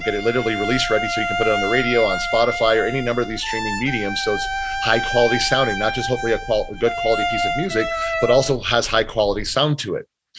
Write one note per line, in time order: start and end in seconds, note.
0.00 3.41 F5
3.41 3.84 A5
3.86 6.83 G5
6.83 7.69 F5
7.69 8.54 E5